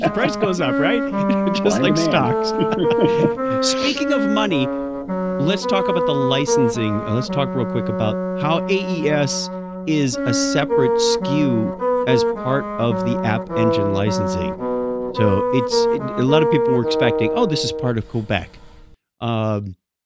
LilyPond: \new Staff \with { instrumentName = "bassoon" } { \time 4/4 \tempo 4 = 107 gis4 cis'4 g4 gis4 | a4 ais4 c'4 cis'4 | cis4 fis4 b4. ais8 | gis4 fis2.~ |
fis2 cis'4 ais4 | fis4 b8 ais8 gis4 fis4 | e4 fis4 b,4 b4 | ais8 gis8 ais4 dis2 | }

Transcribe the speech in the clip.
The price goes up, right? just like stocks. Speaking of money, let's talk about the licensing. Uh, let's talk real quick about how AES is a separate SKU as part of the App Engine licensing. So it's it, a lot of people were expecting, oh, this is part of Quebec. Um,